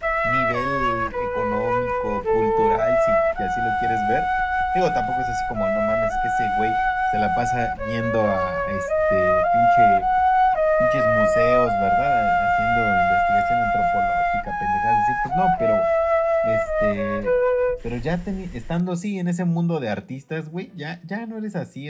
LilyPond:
\new Staff \with { instrumentName = "flute" } { \time 4/4 \tempo 4 = 108 e''4 cis''4 b'2 | a'4 e''4 fis''2~ | fis''2 e''4 fis''4~ | fis''2 cis''2 |
dis''4 f''4 fis''4 dis''4~ | dis''4 f''2.~ | f''2 gis''4. fis''8 | e''2 dis''8 cis''8 b'4 | }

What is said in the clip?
nivel económico, cultural, si así lo quieres ver. Digo, tampoco es así como, no mames, es que ese güey se la pasa yendo a este pinche pinches museos, ¿verdad? Haciendo investigación antropológica, pendejadas así. Pues no, pero este pero ya estando así en ese mundo de artistas, güey, ya, ya no eres así,